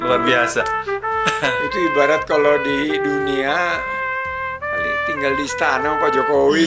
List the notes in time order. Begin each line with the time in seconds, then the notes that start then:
0.00 E4
0.58 A4
0.86 G4
1.02 A4
1.42 B4
1.70 C5
2.29 B4
2.88 G4
3.47 C5
4.60 D5
5.16 C5
5.48 B4
5.76 A4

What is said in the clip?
Luar biasa. Itu ibarat kalau di dunia kali tinggal di istana Pak Jokowi